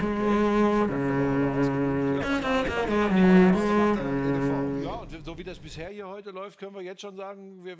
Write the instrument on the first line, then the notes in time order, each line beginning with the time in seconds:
cello
0.00 G#3
0.88 C#3
2.23 C#4
2.42 C4
2.68 A#3
2.88 G#3
3.10 F#3
3.54 G#3
3.98 C#3